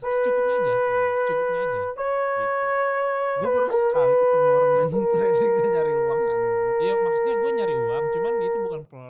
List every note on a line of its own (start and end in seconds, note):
0.02 1.97 B4
1.97 3.44 C#5
3.44 3.69 B4
3.70 3.92 A#4
3.92 4.90 B4
4.92 8.85 A#4